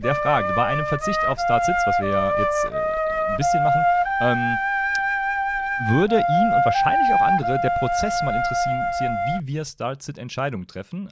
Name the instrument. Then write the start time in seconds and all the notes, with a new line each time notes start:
flute
0.02 D5
0.99 D#5
1.36 F5
2.01 D5
2.71 D#5
3.39 F5
4.04 G5
6.07 F5
6.73 G5
7.41 F5